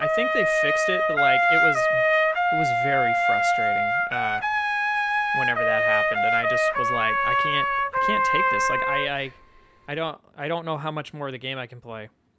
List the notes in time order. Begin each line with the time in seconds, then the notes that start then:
0.00 D#5
1.16 F5
1.75 D#5
2.34 F5
4.10 F#5
4.41 G#5
5.55 D#5
6.14 F5
6.43 D#5
6.74 C#5
7.93 C5